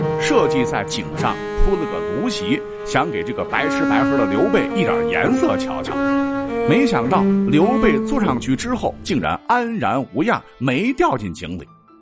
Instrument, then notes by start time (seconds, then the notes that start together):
double bass
0.00 D#3
1.17 G#3
3.56 C#4
4.68 A#3
5.28 C4
5.89 C#4
6.48 A#3
7.06 G3
7.64 A3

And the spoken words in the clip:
设计在井上铺了个芦席，想给这个白吃白喝的刘备一点颜色瞧瞧。没想到刘备坐上去之后，竟然安然无恙，没掉进井里。